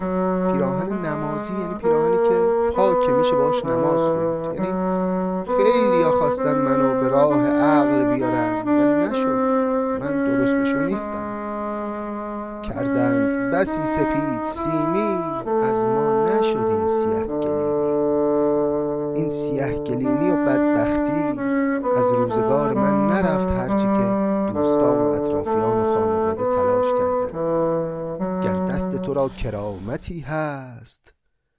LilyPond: \new Staff \with { instrumentName = "bassoon" } { \time 4/4 \tempo 4 = 66 fis4 gis4 ais4 b4 | e4 fis4 b4 c'4 | d'4 dis'8 d'8 c'4 cis'4 | gis2 cis'4 dis'4 |
e'4 a2 d4~ | d2 d'4. cis'8 | b8 a8 g8 fis8 g4 d4 | a4 b4 e4 fis4 | }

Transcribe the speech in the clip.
پیراهن نمازی یعنی پیراهنی که پاکه میشه باش نماز خوند. یعنی خیلی ها خواستن منو به راه عقل بیارن ولی نشد. من درست بشو نیستم. کردند بسی سپید سیمی از ما نشد این سیه گلیمی. این سیه گلیمی و بدبختی از روزگار من نرفت هرچه که دوستان و اطرافیان و خانواده تلاش کردن گر دست تو را کرامتی هست